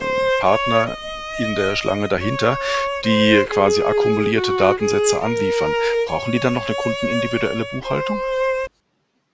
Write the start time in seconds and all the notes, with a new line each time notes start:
0.00 C5
0.46 C#5
0.86 D#5
2.19 C#5
3.03 C5
3.48 G#4
4.35 F#4
4.79 G#4
5.21 A#4
6.07 C#5
7.83 C5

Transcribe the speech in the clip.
Partner in der Schlange dahinter, die quasi akkumulierte Datensätze anliefern. Brauchen die dann noch eine kundenindividuelle Buchhaltung?